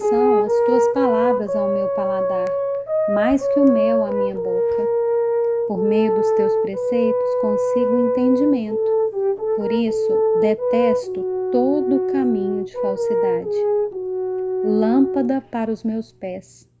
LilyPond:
\new Staff \with { instrumentName = "horn" } { \time 4/4 \tempo 4 = 125 gis'4 ais'4 b'4 cis''4~ | cis''2 dis''4 cis''4~ | cis''8 b'8 ais'2. | a'2 b'2~ |
b'2 a'4 g'8 a'8 | ais'8 a'4. b'4 fis'4~ | fis'2~ fis'8 b'8 ais'4 | gis'4 fis'2. | }